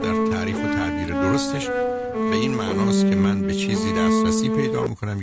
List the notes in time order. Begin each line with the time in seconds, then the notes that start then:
0.00 A3
0.55 D4
1.09 C#4
1.62 B3
2.13 A3
2.70 G3
3.74 A3